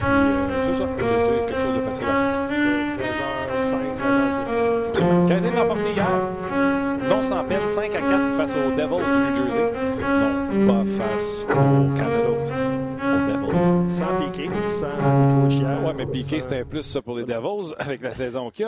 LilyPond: \new Staff \with { instrumentName = "double bass" } { \time 4/4 \tempo 4 = 120 cis'4 c'4 ais4 c'4 | cis'4 d'4 dis'4 c'4 | cis'4 ais4 f4 ais8 gis8 | fis4 cis'4 c'4 gis4 |
cis'4 c'4 cis'4 ais8 c'8 | cis'4 g4 gis4 cis4 | ais4 c'4 cis'4 f4 | fis4 gis4 cis2 | }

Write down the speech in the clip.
Puis euh, c'est ça. C'est quelque chose de facile à regarder. Dès 13h05, 13h10. là. Absolument. Canadien l'a emporté hier. Non sans peine, 5 à 4 face aux Devils du New Jersey. Non, pas face aux Capitals. Aux Devils. Sans Piqué, sans Nico Ischier. Oui, mais Piqué, sans- c'était plus ça pour les Devils avec la saison qu'il y